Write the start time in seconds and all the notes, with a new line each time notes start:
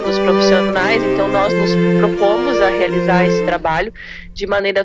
0.00 G3 G4 B4 D5
0.73 C3 D#4 G4 C5
1.46 F3 F4 A4
2.13 A#3 A#4 D5
2.86 F3 C5
3.19 A4
3.39 D#4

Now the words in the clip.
dos profissionais. Então nós nos propomos a realizar esse trabalho de maneira